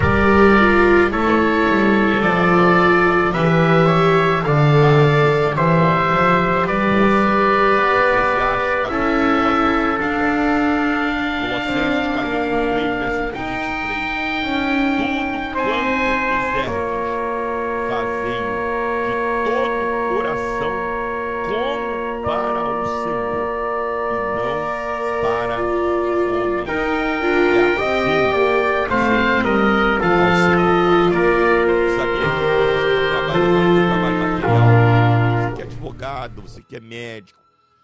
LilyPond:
<<
  \new Staff \with { instrumentName = "oboe" } { \time 4/4 \tempo 4 = 54 d''4 cis''4 d''4 e''4 | f''4 e''4 d''2 | e''4 f''2. | g''2 gis''4 ais''4~ |
ais''1~ | ais''1 | g''2 f''8 dis''8 f''8 dis''8 | d''8 c''2~ c''8 ais'4 | }
  \new Staff \with { instrumentName = "trumpet" } { \time 4/4 ais'4 a'2 b'8 cis''8 | d''4 c''4 b'2 | a'2 ais'2~ | ais'2 c''4 cis''4~ |
cis''1 | d''1 | ais'4 dis''8 d''8 c''8 ais'8 a'4 | ais'2 a'4 f'4 | }
  \new Staff \with { instrumentName = "viola" } { \time 4/4 g'8 f'8 e'4 f'4 g'4 | a'4 g'2. | e'4 d'2. | dis'2. f'4~ |
f'1~ | f'2 ais'4 f'4 | dis'8 f'8 g'4 c'4 f'4~ | f'4 g'4 f'8 dis'8 d'4 | }
  \new Staff \with { instrumentName = "double bass" } { \time 4/4 g4 a8 g8 f4 e4 | d4 e8 f8 g4 b4 | cis'4 d'4. c'8 ais4 | dis'4 cis'4 c'4 ais4~ |
ais1~ | ais1 | dis'8 d'8 c'8 ais8 a8 g8 f4 | ais4 dis4 f4 ais,4 | }
>>